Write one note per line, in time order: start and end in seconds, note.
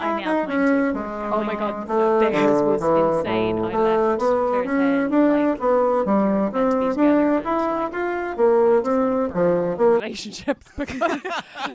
0.00 0.21 E4
0.24 0.47 D#4
0.47 0.93 C#4
0.93 1.86 G#3
1.87 2.31 A3
2.31 2.78 D3
2.79 3.23 E3
3.23 3.70 A2
3.71 4.18 A3
4.18 4.63 B3
4.63 5.10 C#4
5.10 5.56 D4
5.59 6.05 B3
6.05 6.51 G3
6.51 6.95 C4
6.95 7.42 D4
7.44 7.91 E4
7.92 8.37 F4
8.37 8.82 A#3
8.82 9.29 C4
9.34 9.77 F3
9.77 10.00 A#3